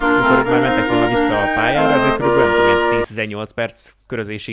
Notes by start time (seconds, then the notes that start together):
0.00 A#3 D4 F4 A#4
0.21 A3 C4
0.43 A#3 D4 A#4 F5
0.64 C4 D#4
0.87 D4 F4
1.11 A#3 D4
1.31 D#4 G5
1.73 A3 C4 C5 F5
1.95 D#5
2.18 A#3 F4 A#4 D5